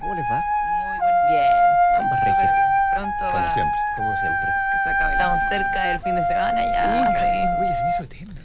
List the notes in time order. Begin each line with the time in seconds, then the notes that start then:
0.00 G#5
1.00 F5
1.99 G5
3.01 G#5
3.98 G5
6.02 F5